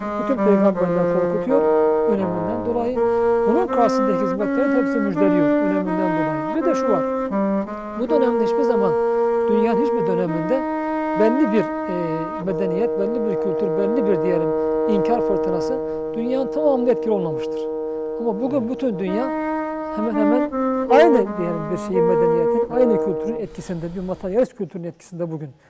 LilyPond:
\new Staff \with { instrumentName = "bassoon" } { \time 4/4 \tempo 4 = 82 gis8 g8 f4 dis4 gis,4 | ais4 c'4 cis'4 d'4 | dis'4 c'4 g8 gis8 ais4~ | ais2 dis'2~ |
dis'4 dis2.~ | dis1~ | dis2 dis'4. d'8 | c'8 ais8 gis4 ais4 dis4 | }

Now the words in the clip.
Bütün peygamberler korkutuyor öneminden dolayı. Bunun karşısındaki hizmetleri de hepsi müjdeliyor öneminden dolayı. Bir de şu var. Bu dönemde hiçbir zaman dünyanın hiçbir döneminde belli bir e, medeniyet, belli bir kültür, belli bir diyelim inkar fırtınası dünyanın tamamında etkili olmamıştır. Ama bugün bütün dünya hemen hemen aynı diyelim bir şeyin medeniyetin, aynı kültürün etkisinde, bir materyalist kültürün etkisinde bugün